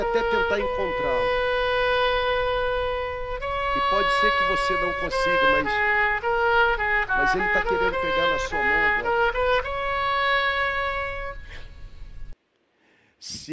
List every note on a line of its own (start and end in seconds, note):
0.00 0.57 A#4
0.58 3.40 B4
3.40 5.10 C#5
5.10 5.64 C5
5.64 6.21 G#4
6.22 6.77 A#4
6.77 7.05 G#4
7.08 7.36 F#4
7.37 7.65 G#4
7.65 7.91 A#4
7.91 8.48 C5
8.51 9.04 G#4
9.04 9.32 A#4
9.33 9.62 B4
9.63 11.33 C#5